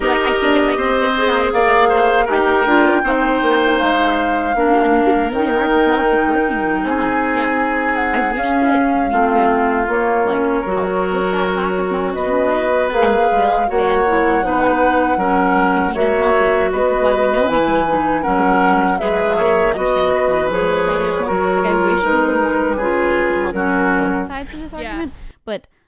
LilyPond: <<
  \new Staff \with { instrumentName = "flute" } { \time 4/4 \tempo 4 = 79 dis''2 f''4 g''4~ | g''4 f''2 g''4~ | g''4 gis''4. fis''8 f''4~ | f''4 cis''2. |
dis''4 f''4 fis''2~ | fis''4 e''4 dis''4 gis''4 | fis''4 e''4 dis''4 cis''4~ | cis''4 b'2 ais'4 | }
  \new Staff \with { instrumentName = "oboe" } { \time 4/4 ais'4 c''4 d''8 c''8 ais'4 | c''2 ais'2~ | ais'4 gis'2. | f'2 ais'2 |
b'2 cis''4 b'4 | ais'4 cis''4 b'2 | ais'4 b'8 cis''8 dis''8 b'4. | ais'2 gis'4 fis'4 | }
  \new Staff \with { instrumentName = "clarinet" } { \time 4/4 g'4. gis'4. g'8 f'8 | dis'2 d'4 dis'4~ | dis'2. cis'4 | c'4 ais8 cis'8 fis'2~ |
fis'4 gis'4 fis'8 e'8 dis'4 | cis'4 fis'2 e'8 dis'8 | cis'4 gis'4 fis'4 gis'4 | fis'8 f'8 dis'4 f'4 cis'4 | }
  \new Staff \with { instrumentName = "bassoon" } { \time 4/4 dis'8 d'8 c'4 ais4 dis'8 d'8 | c'8 ais8 gis4 ais4 dis4~ | dis4 c'2 cis'4 | a4 ais4 fis2 |
b4 ais8 gis8 ais4 b4 | fis4 ais4 b4 e4 | fis4 gis8 ais8 b4 f4 | fis4 gis4 cis4 fis4 | }
>>